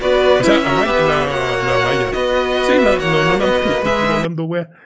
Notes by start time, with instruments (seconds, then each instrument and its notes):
0.00 cello B3, viola F#4, violin B4 D5
0.42 cello C#4, viola E4, violin E5
0.63 viola F#4, violin A#4
0.84 cello B3, viola G4, violin B4
1.27 cello A#3, viola F#4, violin C#5 F#5
2.12 cello B3, violin B4 D#5
2.77 violin E5
2.97 cello A#3, violin C#5 F#5
3.39 cello B3, violin B4 D#5
3.62 cello A#3
3.81 cello G#3, viola G#4, violin E5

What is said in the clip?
O sea, a Maya, la, la Maya. Sí, la, no, no la Maya, estoy puro hablando, wea.